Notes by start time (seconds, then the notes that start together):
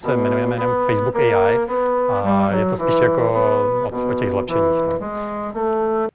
0.03 B2
0.56 B3
1.13 A#3
1.67 B3
2.23 G3
2.51 F#3
2.77 E3
3.32 B3
3.90 B2
4.47 E3
4.99 G#3
5.53 A3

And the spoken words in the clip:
se jmenujeme jenom Facebook AI a je to spíš jako o, o těch zlepšeních. No.